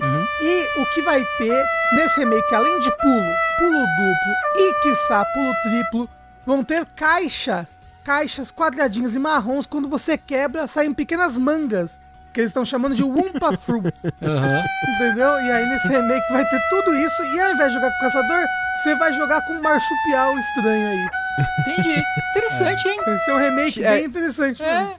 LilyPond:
\new Staff \with { instrumentName = "trumpet" } { \time 4/4 \tempo 4 = 81 d''2 e''4 d''4 | e''4 fis''4 d''4 e''4 | fis''1~ | fis''1~ |
fis''2.~ fis''8 g''8~ | g''8 fis''4 e''2 fis''8~ | fis''2~ fis''8 a''4 gis''8~ | gis''8 fis''2~ fis''8 e''4 | }